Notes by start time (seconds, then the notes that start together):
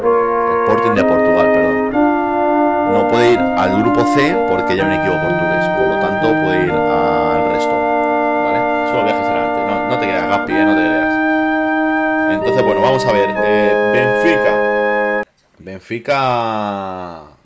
0.00 A#3 F4 A#4 C#5
0.95 C4 D#4 G#4 D#5
1.92 D4 F4 F5
2.86 A#3 A#4
3.33 C4 D#4
3.83 D4 F4
4.29 A#3 D4
4.77 D#3 D#4 G5
5.25 F3
5.75 G3
6.17 D#3
6.66 A#3 D4 F5
10.48 D#4 G5
12.40 G3 A#5
13.35 G#3 C5 G#5